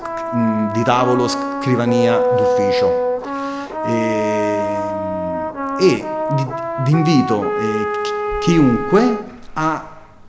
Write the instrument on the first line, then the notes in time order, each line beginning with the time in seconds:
trombone
0.00 E4
0.95 C#4
1.83 B3
3.23 C#4
3.70 D#4
5.53 C#4
6.00 D#4
6.49 E4
6.92 F#4
7.41 G#4